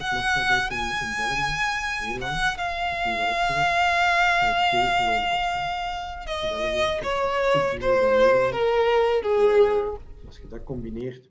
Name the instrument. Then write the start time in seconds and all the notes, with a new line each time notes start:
violin
0.00 F#5
0.70 G#5
2.21 F#5
2.57 F5
6.26 D#5
7.03 C#5
7.80 C5
8.52 A#4
9.22 G#4